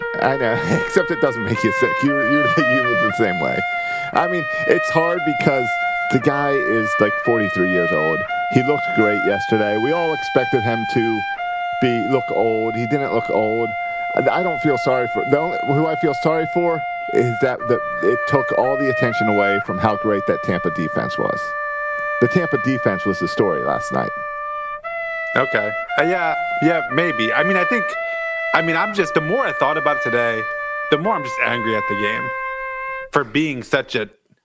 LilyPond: \new Staff \with { instrumentName = "trumpet" } { \time 4/4 \tempo 4 = 58 ais'4. c''8 d''8 dis''16 d''16 f''4 | dis''4 f''4 d''4 dis''4 | f''4 g''2 f''4~ | f''1~ |
f''4 d''4 dis''8 f''8 d''4~ | d''1 | e''4 f''4 d''4 e''4 | d''2 c''2 | }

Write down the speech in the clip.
I know. Except it doesn't make you sick. You you you were the same way. I mean, it's hard because the guy is like 43 years old. He looked great yesterday. We all expected him to be look old. He didn't look old. I don't feel sorry for the only, who I feel sorry for is that the, it took all the attention away from how great that Tampa defense was. The Tampa defense was the story last night. Okay. Uh, yeah. Yeah. Maybe. I mean, I think. I mean, I'm just. The more I thought about it today, the more I'm just angry at the game for being such a